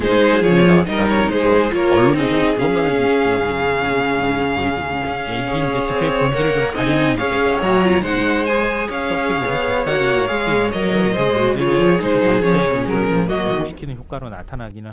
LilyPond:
<<
  \new Staff \with { instrumentName = "violin" } { \time 4/4 \tempo 4 = 140 c''4 cis''4 dis''8 cis''8 c''4 | cis''4 dis''4 f''2~ | f''1~ | f''2~ f''8. fis''4 gis''16~ |
gis''8. f''4 ais''4 fis''4 gis''16~ | gis''8. f''2~ f''16 fis''4 | f''4 dis''2 cis''4 | c''4 cis''4 ais'4 dis''4 | }
  \new Staff \with { instrumentName = "violin" } { \time 4/4 gis'2 ais'4 gis'4 | ais'4 gis'2.~ | gis'1~ | gis'8. cis''2. dis''16~ |
dis''8. cis''2 c''4~ c''16~ | c''8. cis''2.~ cis''16~ | cis''2 c''4 gis'4~ | gis'2. fis'4 | }
  \new Staff \with { instrumentName = "viola" } { \time 4/4 dis'4 f'4 dis'2 | f'4 dis'4 cis'2~ | cis'1~ | cis'8. gis'2 ais'4 dis'16~ |
dis'8. gis'4 fis'8 f'8 dis'4 gis'16~ | gis'2. fis'4 | gis'4 ais'4 gis'8 fis'8 f'4 | dis'4 cis'2 ais4 | }
  \new Staff \with { instrumentName = "cello" } { \time 4/4 gis4 f4 g4 gis4 | ais4 c'4 cis'2 | cis2.~ cis8. cis'16~ | cis'4.~ cis'16 c'4 ais4 c'16~ |
c'8. cis'4 fis4 gis4~ gis16~ | gis8. cis'4~ cis'16 b4 ais4 | gis4 fis4 gis4 cis8 f8 | gis8 fis8 f8 cis8 fis8 f8 fis8 dis8 | }
>>